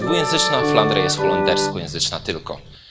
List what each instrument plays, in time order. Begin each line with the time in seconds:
0.00 tuba F#3, horn A4, trombone A4, trumpet D5
0.59 tuba D3, trombone F#4
1.15 tuba G3, trombone D4, horn G4, trumpet B4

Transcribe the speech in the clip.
dwujęzyczna, Flandria jest holenderskojęzyczna tylko.